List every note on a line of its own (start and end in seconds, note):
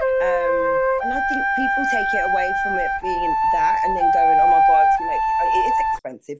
0.00 0.99 C5
0.99 2.99 G5
3.01 3.99 A5
3.99 4.97 G5
4.97 5.97 A5